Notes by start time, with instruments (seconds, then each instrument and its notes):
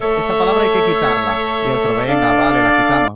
0.00 bassoon A3, clarinet A4, oboe C#5, flute E5
2.06 bassoon D4, oboe D5, flute F5